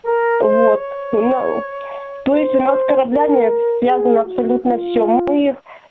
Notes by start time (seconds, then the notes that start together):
0.04 A#4
0.42 C5
0.75 C#5
2.31 C5
3.09 A#4
3.85 G#4
4.24 F#4
4.64 F4